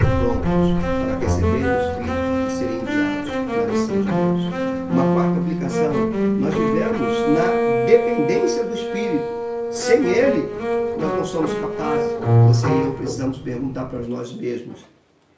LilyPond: \new Staff \with { instrumentName = "double bass" } { \time 4/4 \tempo 4 = 147 c'4 f4 c'4 f,8 a8 | b4 c'2 d'4 | c'8 ais8 a8 g8 f4 c'4 | f2 ais8 a8 g4 |
a4 ais2.~ | ais1 | b8 ais8 gis4 ais4 fis4 | gis4 ais4 ais,4 dis4 | }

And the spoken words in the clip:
prontos para receberem o Espírito e serem enviados na missão de Deus. Uma quarta aplicação, nós vivemos na dependência do Espírito. Sem Ele, nós não somos capazes. Você e eu precisamos perguntar para nós mesmos: